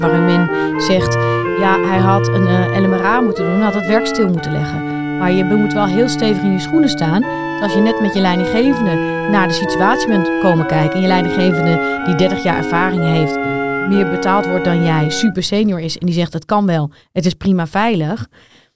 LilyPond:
<<
  \new Staff \with { instrumentName = "trumpet" } { \time 4/4 \tempo 4 = 125 ais'4. c''8 d''4 c''4 | d''2. e''4~ | e''4 fis''2.~ | fis''2. a''4~ |
a''4 fis''4 gis''2 | a''4 gis''4 fis''2 | f''4 fis''2 f''4~ | f''4 fis''2. | }
  \new Staff \with { instrumentName = "horn" } { \time 4/4 f'4 g'8 a'8 ais'4 a'4 | ais'1 | a'1~ | a'1 |
cis''4 b'2.~ | b'2 cis''4 gis'4~ | gis'4 ais'4 gis'2~ | gis'4 ais'2. | }
  \new Staff \with { instrumentName = "clarinet" } { \time 4/4 d'4 dis'4 f'2~ | f'2. g'4 | cis'4 d'2.~ | d'2. e'4~ |
e'4 dis'4 e'2 | fis'4 e'2 dis'4 | cis'2 dis'4 cis'4~ | cis'1 | }
  \new Staff \with { instrumentName = "tuba" } { \time 4/4 ais4 dis4 ais,4 f4 | ais,2 ais8 a8 g4 | a4 d2.~ | d2 d'4 cis'4 |
a4 b4 e2 | dis'4 e'4 cis'4 c'4 | cis'4 ais4 c'4 cis'4 | cis4 fis2. | }
>>